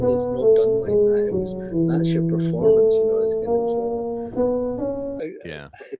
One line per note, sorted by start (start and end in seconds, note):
0.00 0.40 B3
0.40 0.84 A3
0.86 1.30 G#3
1.31 1.71 F#3
1.71 2.58 E3
2.60 3.45 A3
3.45 4.32 A#3
4.36 4.78 B3
4.78 5.20 C#4